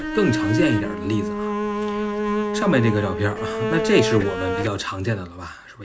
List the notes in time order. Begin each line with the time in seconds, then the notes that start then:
0.00 D#4
0.83 G#3
3.36 A3
4.22 A#3